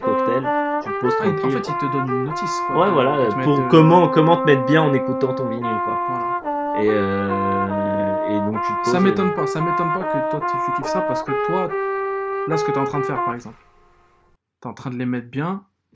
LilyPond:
\new Staff \with { instrumentName = "trombone" } { \time 4/4 \tempo 4 = 144 c'4 d'4 g'8 a'8 g'4 | f'4 g'8 f'2~ f'8~ | f'4 c'2.~ | c'4. f'2 d'8~ |
d'8 g'4 f'4 dis'4.~ | dis'8 f'4 g'8 gis'8 g'8 f'4 | dis'4 f'4 dis'4 gis'4 | g'2 gis'4 g'8 f'8 | }